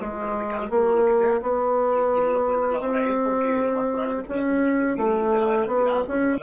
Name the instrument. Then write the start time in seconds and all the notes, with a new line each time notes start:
bassoon
0.00 G#3
0.69 A#3
1.41 B3
2.80 C4
4.28 C#4
4.97 A3
5.67 B3
6.07 C#4